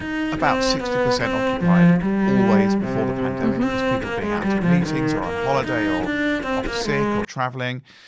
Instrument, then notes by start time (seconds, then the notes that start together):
cello
0.00 D#4
0.40 C4
0.80 B3
1.20 C4
1.60 F3
2.02 G3
2.81 C3
3.61 C4
4.03 A#3
4.22 G#3
4.43 G3
4.61 F3
4.84 D#3
5.23 A#3
5.63 D#4
6.04 D4
6.43 C4
6.66 A#3
6.84 G#3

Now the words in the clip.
about sixty percent occupied always before the pandemic because mm-hmm. people being out at meetings or on holiday or off sick or traveling.